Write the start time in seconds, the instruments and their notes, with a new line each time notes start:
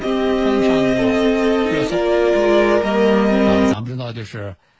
0.00 viola C4, cello C4, violin G4 D#5
0.96 violin A4
1.65 viola D#4
1.86 cello A#3, viola F4, violin A#4 D5
2.34 cello G#3
2.82 cello G3, viola A#3, violin D#5
3.29 viola C4